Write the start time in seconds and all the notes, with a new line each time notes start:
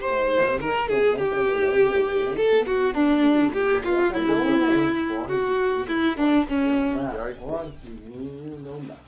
0.00 C5
0.60 A#4
0.88 G#4
1.17 G4
2.36 A4
2.66 F#4
2.94 D4
3.53 G4
3.84 F4
4.13 E4
5.28 F#4
5.87 E4
6.17 D4
6.48 C#4